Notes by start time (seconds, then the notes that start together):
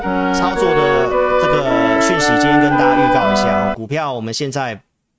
0.00 F#3 C#4 A#4 F#5
0.54 A#3 F#4 C#5
1.08 B3 B4 D5
1.61 C#4 E4 A4 E5
2.14 D4 F#5
2.69 B3 B4 G5
3.20 G3 B3 E5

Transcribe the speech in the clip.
操作的这个讯息，今天跟大家预告一下哈，股票我们现在